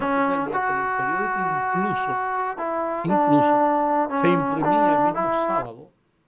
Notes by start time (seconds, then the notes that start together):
0.00 C#4
0.53 F#4
2.57 E4
3.08 D4
4.09 C#4
4.64 D4
5.14 E4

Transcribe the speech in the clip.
noticia del día, pero el periódico incluso, incluso, se imprimía el mismo sábado,